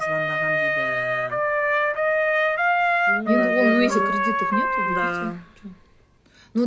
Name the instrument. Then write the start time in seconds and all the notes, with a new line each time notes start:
trumpet
0.00 D#5
1.30 D5
1.95 D#5
2.57 F5
3.26 D#5
3.89 C#5
4.51 C5